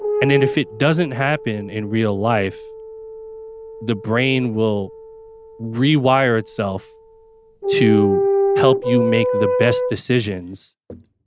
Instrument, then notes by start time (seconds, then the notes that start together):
horn
0.00 G#4
0.53 A4
7.62 G4
8.82 B4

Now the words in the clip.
And then, if it doesn't happen in real life, the brain will rewire itself to help you make the best decisions